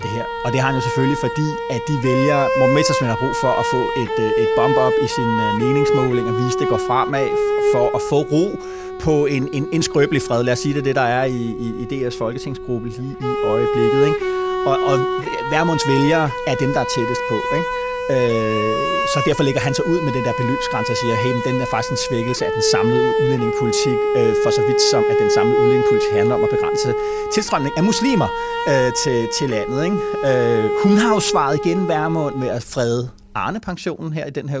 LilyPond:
\new Staff \with { instrumentName = "violin" } { \time 4/4 \tempo 4 = 59 ais'2 c''4 ais'4 | a'4 ais'8 gis'8 fis'4 gis'4 | fis'1~ | fis'4 gis'4 fis'4 ais'4 |
b'2 cis''4 b'4~ | b'2 a'4 gis'4~ | gis'2. ais'4~ | ais'4 gis'2. | }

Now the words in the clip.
det her. Og det har han jo selvfølgelig, fordi at de vælger, Morten Messersmith har brug for at få et, øh, et bump op i sin uh, meningsmåling og vise, det går fremad for at få ro på en, en, en skrøbelig fred. Lad os sige det, det der er i, i, i DR's folketingsgruppe lige i øjeblikket. Ikke? Og, og Vermunds vælgere er dem, der er tættest på. Ikke? Øh, så derfor lægger han sig ud med den der beløbsgrænse og siger, hey, men den er faktisk en svækkelse af den samlede udlændingepolitik, øh, for så vidt som at den samlede udlændingepolitik handler om at begrænse tilstrømning af muslimer øh, til, til landet. Ikke? Øh, hun har jo svaret igen Værmund med at frede Arne-pensionen her i den her